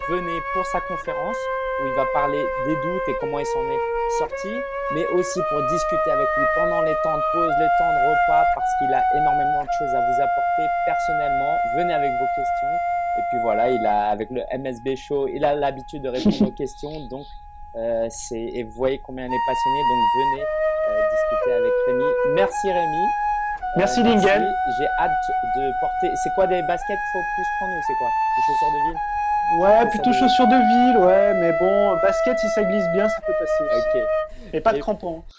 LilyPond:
\new Staff \with { instrumentName = "flute" } { \time 4/4 \tempo 4 = 56 cis''4 c''2 ais'4 | cis''4 dis''2 f''4 | fis''4 f''2.~ | f''4 gis''2.~ |
gis''2 ais''4 dis''4 | b'4 gis''4 fis''2~ | fis''4 gis''4 a''4 gis''4 | fis''4 e''2 dis''4 | }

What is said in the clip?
Venez pour sa conférence où il va parler des doutes et comment il s'en est sorti, mais aussi pour discuter avec lui pendant les temps de pause, les temps de repas, parce qu'il a énormément de choses à vous apporter personnellement. Venez avec vos questions. Et puis voilà, il a avec le MSB Show, il a l'habitude de répondre aux questions. Donc euh, c'est et vous voyez combien il est passionné. Donc venez euh, discuter avec Rémi. Merci Rémi. Euh, merci, Lingen. J'ai hâte de porter. C'est quoi des baskets qu'il faut plus prendre ou c'est quoi? Des chaussures de ville? Ouais, plutôt chaussures de ville, ouais, mais bon, basket, si ça glisse bien, ça peut passer aussi. Ok. Et pas de crampons.